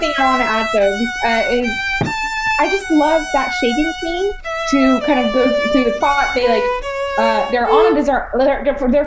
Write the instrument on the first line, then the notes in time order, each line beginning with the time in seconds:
violin
0.00 E5
0.81 F#5
1.63 G5
2.05 A5
2.63 G5
2.80 F#5
4.44 E5
5.00 D5
6.00 F#5
6.41 B4
6.81 C#5
7.65 A4